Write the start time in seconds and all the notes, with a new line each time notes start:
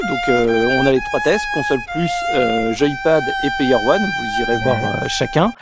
0.00 F5
0.47 G5
0.95 G#5
1.87 F5
2.78 G5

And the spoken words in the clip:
Donc euh, on a les trois tests, console plus, euh, joypad et Player One. Vous irez voir euh, chacun.